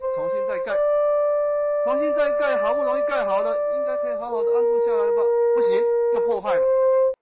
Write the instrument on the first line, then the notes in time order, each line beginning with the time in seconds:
horn
0.00 C5
0.68 D5
4.28 A#4
6.44 C5